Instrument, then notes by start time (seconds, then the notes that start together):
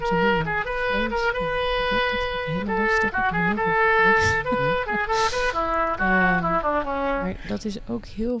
oboe
0.00 A#4
0.45 G#4
0.65 B4
1.10 A#4
1.33 B4
2.67 A4
3.12 F#4
3.32 G#4
3.56 A4
4.44 B4
4.86 G#4
5.07 A4
5.32 B4
5.53 E4
5.98 F#4
6.42 E4
6.62 D4
6.84 C#4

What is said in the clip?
zo min mogelijk vlees. Nou ja, dat, vond ik, dat vind ik heel lastig. Ik hou heel veel van vlees. Mhm. Ehm, maar dat is ook heel,